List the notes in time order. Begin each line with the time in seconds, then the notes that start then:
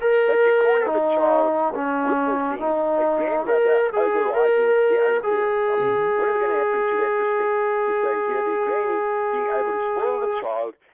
0.00 A#4
0.86 D#4
1.74 C#4
2.59 D#4
3.46 A#4
3.92 G#4
4.33 A#4
5.23 G#4